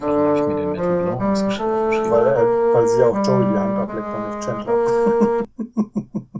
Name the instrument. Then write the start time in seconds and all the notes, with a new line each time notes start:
bassoon
0.00 D3
0.76 F3
1.19 G3
1.57 A3
2.34 A#3
3.12 G3
3.86 G#3
4.66 A#3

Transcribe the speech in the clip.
Warum habe ich mir den Metal Blanc aufgeschrieben? Weil, er, weil sie ja auch Joel die Hand ableckt und nicht Chandler.